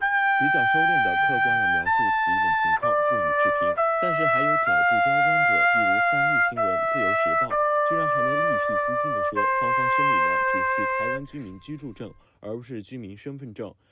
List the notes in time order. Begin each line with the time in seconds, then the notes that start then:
0.00 G5
1.85 A5
2.81 D5
3.76 E5
4.65 F5
6.56 E5
7.50 D5
9.35 C5